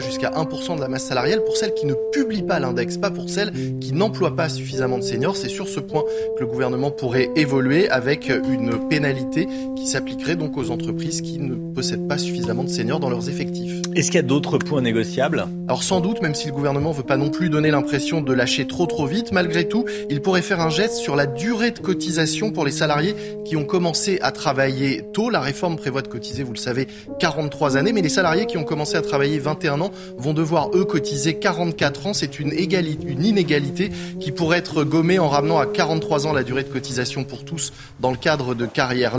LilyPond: \new Staff \with { instrumentName = "tuba" } { \time 4/4 \tempo 4 = 51 c'4 a4 f4 c4 | g4 a4 b4 c'4~ | c'4 e4 f2~ | f4. ais4 dis'8 d'8 c'8 |
ais8 gis4 ais4 dis4 gis8~ | gis2. cis'8 c'8 | ais8 gis8 fis4 gis4 cis8 dis8 | f4 fis8 dis8 gis4 cis4 | }